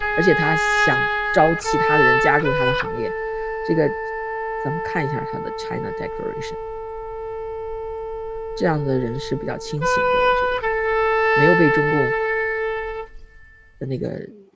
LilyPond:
\new Staff \with { instrumentName = "oboe" } { \time 4/4 \tempo 4 = 147 gis'1 | a'2 b'4 a'4~ | a'1~ | a'1~ |
a'1~ | a'1 | b'2 a'2~ | a'1 | }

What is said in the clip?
而且他想招其他的人加入他的行列。这个，咱们看一下他的 China Declaration。这样的人是比较清醒的，我觉得没有被中共的那个